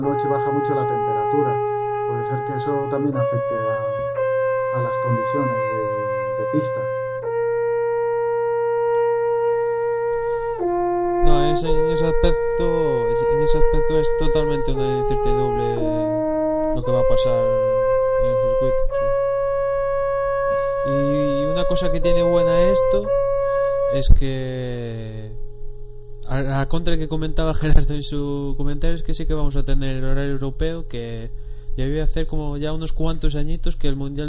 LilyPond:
\new Staff \with { instrumentName = "horn" } { \time 4/4 \tempo 4 = 58 gis'2. cis''4 | c''2. ais'4~ | ais'2~ ais'16 f'4 ais'8.~ | ais'2~ ais'16 gis'4 dis'8.~ |
dis'16 c''2 cis''4.~ cis''16~ | cis''4~ cis''16 c''4 cis''4 gis'8.~ | gis'1~ | gis'1 | }